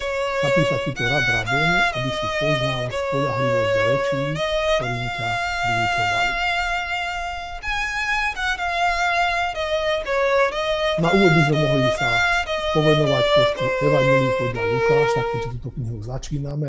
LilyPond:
\new Staff \with { instrumentName = "violin" } { \time 4/4 \tempo 4 = 124 cis''2 fis''4 f''4 | dis''2 cis''2~ | cis''4 dis''4 f''2~ | f''2.~ f''8. gis''16~ |
gis''4~ gis''16 fis''8 f''2 dis''16~ | dis''8. cis''4 dis''4 f''4 dis''16~ | dis''8. f''4 dis''4~ dis''16 d''4 | c''2 ais'2 | }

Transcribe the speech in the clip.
napísať ti to rad radom, aby si poznal spolahlivosť rečí, ktorým ťa vyučovali. Na úvod by sme mohli sa povenovať trošku Evangeliu podľa Lukáša, keďže túto knihu začíname